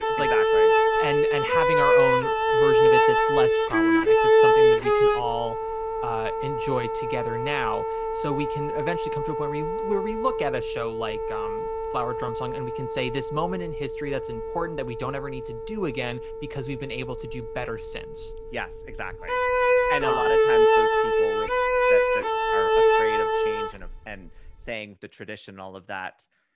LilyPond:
\new Staff \with { instrumentName = "violin" } { \time 4/4 \tempo 4 = 81 a'2 b'4 a'4~ | a'4 e'8 a'4 gis'8 a'4~ | a'1~ | a'1~ |
a'1~ | a'1~ | a'2 b'4 a'4~ | a'4 b'4 a'2 | }